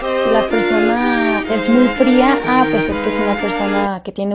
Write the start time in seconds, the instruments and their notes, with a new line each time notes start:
0.00 cello C4, viola G4, violin C5 D#5
0.48 cello D4, viola F4, violin A#4 F5
0.72 violin G#4
0.96 viola D#4, cello D#4, violin G4 G5
1.44 cello G#3, violin C5 F5
1.95 cello A#3, viola D4, violin A#4
2.40 cello D#3, viola D#4, violin G5
2.88 cello G#3, violin B4 F5
3.38 cello A#3, viola D4, violin A#4
3.64 violin G#4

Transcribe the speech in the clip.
Si la persona es muy fría, ah, pues es que es una persona que tiene